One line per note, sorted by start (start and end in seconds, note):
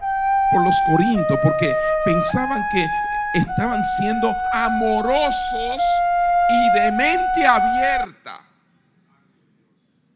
0.00 1.14 G5
1.14 2.29 D#5
2.29 3.44 G#5
3.46 5.76 F#5
5.76 6.89 F5
6.89 8.05 F#5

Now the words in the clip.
por los corintos porque pensaban que estaban siendo amorosos y de mente abierta.